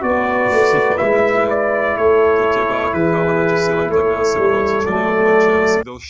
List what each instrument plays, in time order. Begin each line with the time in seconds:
0.00 tuba B3, trombone F#4, horn B4, trumpet D5
0.51 tuba A3
0.97 tuba G#3, trombone E4, trumpet E5
1.49 trumpet D5
1.97 tuba A3, horn A4, trumpet C#5
2.93 tuba E3, horn G#4, trumpet B4
3.89 tuba A3, horn A4, trumpet C#5
4.37 tuba G3
4.85 tuba F#3, trombone A3, trumpet D5